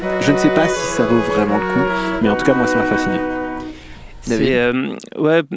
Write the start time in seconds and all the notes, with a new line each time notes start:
0.00 F#3 F#4 B4 D#5
0.73 E3 G#4 C#5
1.46 F#3 F#4 A#4
1.88 E4
2.19 B2 D#4 F#4 B4